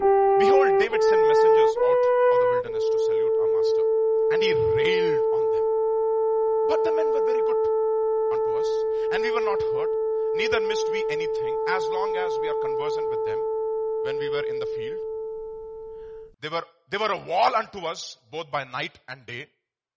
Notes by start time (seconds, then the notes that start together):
0.00 G4
0.90 A4
1.76 B4
2.65 A4